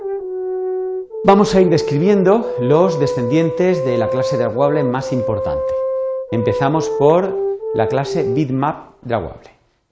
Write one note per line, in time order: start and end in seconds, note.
0.00 0.18 G4
0.18 1.05 F#4
1.10 2.38 A4
2.38 3.68 B4
3.68 4.53 C5
4.53 4.97 B4
4.99 6.28 C5
6.28 6.71 B4
6.71 7.15 A4
7.17 7.58 G4
7.58 8.02 A4
8.03 8.46 G4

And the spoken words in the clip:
Vamos a ir describiendo los descendientes de la clase drawable más importante. Empezamos por la clase bitmap drawable.